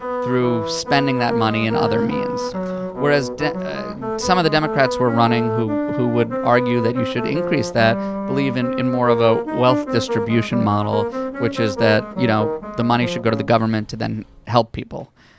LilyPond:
\new Staff \with { instrumentName = "bassoon" } { \time 4/4 \tempo 4 = 143 b4 e4 b4 ais8 gis8 | ais4 b4 fis4 b,4 | e8 fis8 gis8 a8 b8 gis8 a8 b8 | cis'8 a4 d'4. c'8 b8~ |
b8 c'8 a8 f4 g4.~ | g8 c'4 ais4 dis'8 d'8 c'8 | ais8 gis8 g8 gis8 ais8 c'8 cis'8 c'8 | ais8 gis8 fis8 dis8 gis4 f8 cis8 | }